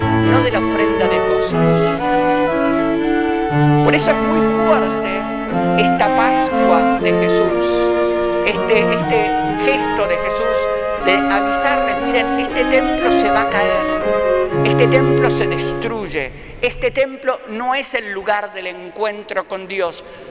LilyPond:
<<
  \new Staff \with { instrumentName = "flute" } { \time 4/4 \tempo 4 = 120 a'8 b'8 cis''4 dis''4 e''4 | fis''4 e''4 fis''2 | e''2. f''4 | g''4 f''4 dis''4 d''4~ |
d''4 dis''4 fis''4 gis''4 | dis''2 f''2 | fis''4 gis''8 fis''8 f''4 dis''4~ | dis''4 cis''2. | }
  \new Staff \with { instrumentName = "violin" } { \time 4/4 e'4 a'2 gis'4 | b'4. a'2~ a'8~ | a'1 | c''2 a'4 ais'4~ |
ais'2. gis'8 ais'8 | c''2 cis''2~ | cis''4 dis''4. cis''4. | c''4 gis'2. | }
  \new Staff \with { instrumentName = "viola" } { \time 4/4 cis'8 d'8 e'4 fis'4 b8 cis'8 | d'4 e'2 d'4 | cis'2. c'4 | dis'4 c'4 f'2~ |
f'4 ais4 dis'2 | gis'1 | cis'4 dis'4 f'8 gis'8 ais'8 dis'8 | gis'8 fis'8 f'2. | }
  \new Staff \with { instrumentName = "double bass" } { \time 4/4 a,4 a8 gis8 fis4 e4 | b4 cis'4 d'4 d4 | a2. f4 | c'4 a4 f4 ais4~ |
ais4 fis8 f8 dis4 gis4~ | gis2 cis'4~ cis'16 c'8. | ais4 c'4 cis'4 fis4 | gis4 cis2. | }
>>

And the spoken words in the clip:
no de la ofrenda de cosas. Por eso es muy fuerte esta Pascua de Jesús, este, este gesto de Jesús de avisarles, miren, este templo se va a caer este templo se destruye, este templo no es el lugar del encuentro con Dios,